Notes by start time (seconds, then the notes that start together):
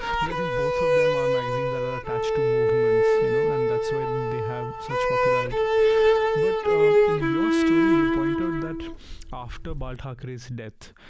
0.00 A#4
0.30 B4
2.03 A4
4.89 B4
5.51 A4
6.62 G#4
7.20 E4